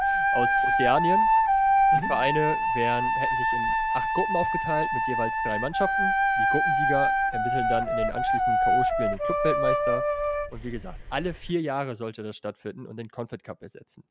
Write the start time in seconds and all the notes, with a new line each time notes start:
0.00 G5
0.94 A5
1.47 G5
2.01 A5
5.72 G5
7.31 F#5
7.84 E5
8.13 F#5
8.26 G5
8.37 F#5
8.89 E5
9.18 D5